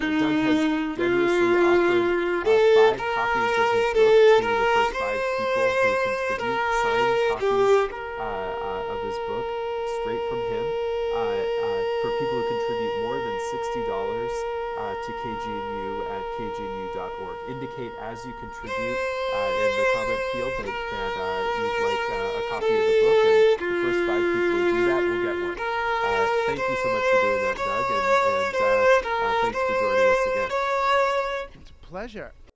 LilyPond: \new Staff \with { instrumentName = "violin" } { \time 4/4 \tempo 4 = 61 dis'4 f'4. a'8 ais'4 | a'8 ais'8 c''4. ais'4 g'8 | ais'1~ | ais'1~ |
ais'2. c''4~ | c''4 ais'2 a'4 | f'2 ais'4 c''4 | cis''4 c''8 ais'8 c''4 cis''4 | }